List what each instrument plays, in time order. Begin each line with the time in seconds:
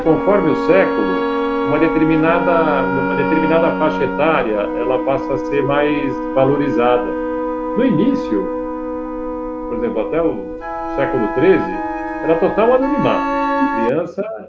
0.00 clarinet C#4, oboe C#5, flute F#5
0.06 bassoon A#3
2.23 bassoon F#3, oboe A#4
4.44 bassoon B3, clarinet D#4, oboe B4
10.58 clarinet E4, bassoon E4, flute G#5
11.70 bassoon D#4
12.80 bassoon C#4, oboe C#5, flute A5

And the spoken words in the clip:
conforme o século uma determinada, uma determinada faixa etária ela passa a ser mais valorizada. No início, por exemplo, até o século XIII, era total anonimato. Criança